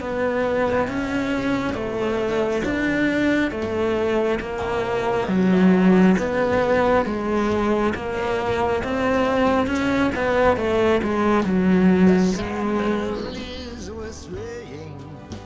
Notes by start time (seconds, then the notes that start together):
0.00 B3
0.87 C#4
1.74 A3
2.64 D4
3.51 A3
4.40 A#3
5.27 F#3
6.18 B3
7.05 G#3
7.94 A#3
8.84 C4
9.66 C#4
10.15 B3
10.56 A3
11.03 G#3
11.44 F#3
12.35 G#3